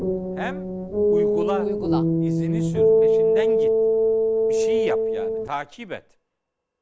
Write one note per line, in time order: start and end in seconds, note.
0.00 0.91 F#3
0.91 1.82 G#3
1.83 2.74 E3
2.74 5.47 A3